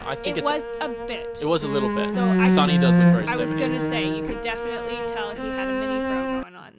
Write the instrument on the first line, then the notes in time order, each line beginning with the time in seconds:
cello
0.00 A#3
1.60 G#3
2.14 F#3
2.65 F3
3.20 D#3
4.31 A#3
5.37 C4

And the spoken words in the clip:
I think It was a bit. it was a little bit. So I could- does look very. I was gonna say you could definitely tell he had a mini fro going on